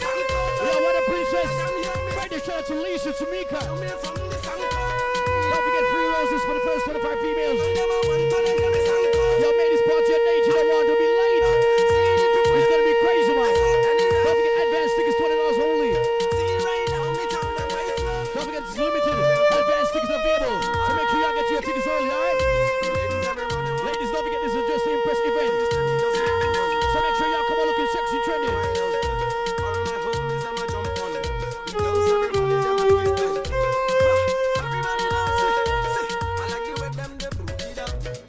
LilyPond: \new Staff \with { instrumentName = "violin" } { \time 4/4 \tempo 4 = 52 c''2 cis''2 | b'2 ais'2~ | ais'1~ | ais'1~ |
ais'16 d''4 dis''8 ais'4 c''4~ c''16~ | c''16 ais'2.~ ais'8.~ | ais'2.~ ais'8 gis'8 | g'4 c''4 ais'2 | }